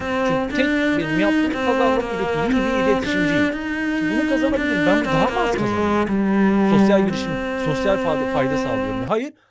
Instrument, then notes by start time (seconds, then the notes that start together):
cello
0.00 C4
0.50 D4
1.01 D#4
1.53 C4
2.00 A#3
2.52 C4
3.05 D4
3.52 D#4
4.56 D4
5.04 C4
5.28 A#3
5.56 G#3
6.08 G3
7.09 C4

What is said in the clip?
Çünkü tek benim yaptığım pazarlama ilet iyi bir iletişimciyim. Şimdi bunu kazanabilirim. Ben burada daha mı az kazanayım? Sosyal girişim, sosyal fayda, sağlıyorum diye. Hayır,